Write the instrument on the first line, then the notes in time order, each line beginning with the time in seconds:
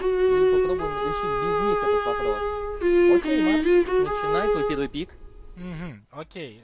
viola
0.00 F#4
0.78 G#4
2.81 F4
3.24 D#4
3.64 F4
3.87 F#4
4.05 G#4